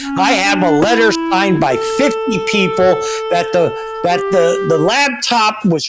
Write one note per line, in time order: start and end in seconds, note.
0.00 0.41 C#4
0.41 0.83 D4
0.84 1.66 E4
1.67 4.09 A4
4.09 4.92 G4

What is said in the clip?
"I have a letter signed by 50 people that the that the the laptop was